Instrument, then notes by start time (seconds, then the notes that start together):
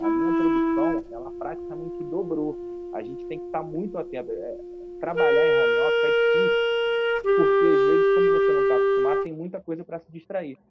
clarinet
0.00 E4
1.01 F4
5.14 A#4
7.24 G4